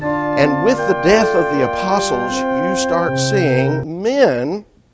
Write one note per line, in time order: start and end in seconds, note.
0.00 0.38 D4
0.00 3.08 F4
0.00 2.32 D5
0.00 0.77 A5
0.38 0.75 C4
0.75 1.13 A#3
0.75 3.83 G5
1.15 1.53 A3
1.53 1.89 A#3
1.89 2.28 G3
2.29 3.06 C4
2.29 3.47 C5
3.07 3.83 C3
3.07 3.83 E4
3.47 3.83 A#4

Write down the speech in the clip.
And with the death of the apostles, you start seeing men